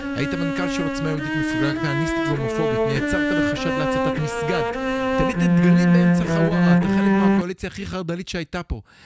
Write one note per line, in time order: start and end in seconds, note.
0.00 1.18 C#4
1.18 1.76 D#4
1.76 2.35 E4
2.36 2.96 A3
2.99 3.55 D4
3.55 4.15 C4
4.17 4.74 A#3
4.74 5.33 C4
5.34 6.23 F3
6.26 6.51 E3
6.51 6.81 F3
6.83 7.41 G3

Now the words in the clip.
היית מנכ"ל של עוצמה יהודית, מפלגה כהניסטית והומופובית, נעצרת בחשד להצתת מסגד, תלית דגלים באמצע חווארה, אתה חלק מהקואליציה הכי חרד"לית שהייתה פה,